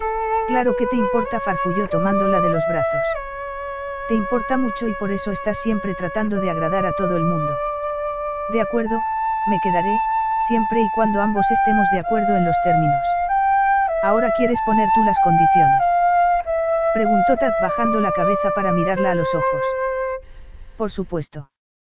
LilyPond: \new Staff \with { instrumentName = "flute" } { \time 4/4 \tempo 4 = 95 a'4 b'4 cis''4 d''4 | e''4 cis''2.~ | cis''2 d''2~ | d''2 a''2~ |
a''2 g''4 f''4~ | f''4 g''4 e''4 a''4 | g''4 f''4 e''4 f''8 e''8 | d''2 c''2 | }